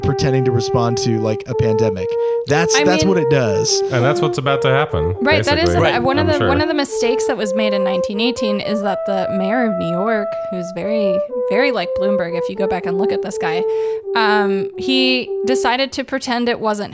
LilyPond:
\new Staff \with { instrumentName = "horn" } { \time 4/4 \tempo 4 = 122 g'2. a'4 | ais'4 a'4 ais'4 a'8 g'8 | f'4 ais'4 a'8 g'8 f'4~ | f'2 a'4 c''4~ |
c''8 ais'8 c''8 d''8 e''2~ | e''2 d''4 b'4 | c''4 b'8 a'8 g'4 a'4~ | a'8 g'4. fis'4 g'4 | }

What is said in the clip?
pretending to respond to like a pandemic. That's I that's mean- what it does. and that's what's about to happen. Right, that is basically, a- one of I'm the sure. one of the mistakes that was made in 1918 is that the mayor of New York, who's very very like Bloomberg, if you go back and look at this guy, um, he decided to pretend it wasn't